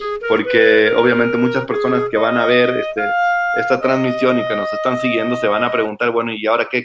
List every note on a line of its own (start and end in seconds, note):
0.00 0.20 G#4
0.21 0.42 A#4
0.44 0.82 B4
0.82 1.67 A#4
1.68 2.10 G#4
2.12 2.96 D#5
2.96 3.80 F5
3.80 5.89 D#5